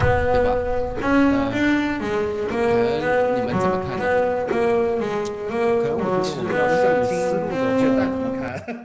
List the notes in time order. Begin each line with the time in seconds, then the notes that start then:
0.00 B3
1.01 C#4
1.52 D4
2.00 G#3
2.50 A#3
3.00 B3
3.52 F#3
3.99 B3
4.51 A#3
5.00 G#3
5.50 A#3
5.99 F#3
6.51 B3
7.50 C4